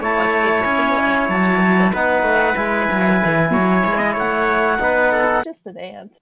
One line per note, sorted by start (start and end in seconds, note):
0.00 0.64 A3
0.00 1.93 E4
0.00 1.91 C#5
0.00 0.63 A5
0.63 1.28 C#4
0.63 1.26 G#5
1.28 1.92 F#3
1.28 1.92 A5
1.91 2.22 B3
1.91 2.55 D#4
1.91 3.51 B4
1.91 2.56 F#5
2.22 2.54 A3
2.55 2.88 G#3
2.55 4.78 E4
2.55 4.16 G#5
2.91 3.23 F#3
3.24 3.51 E3
3.51 3.83 F#3
3.51 3.97 C#5
3.85 4.16 G#3
3.97 4.12 D#5
4.12 4.79 A3
4.12 4.76 C#5
4.12 5.43 F#5
4.79 5.43 B3
4.79 5.43 D#4
4.79 5.11 B4
5.11 5.43 A4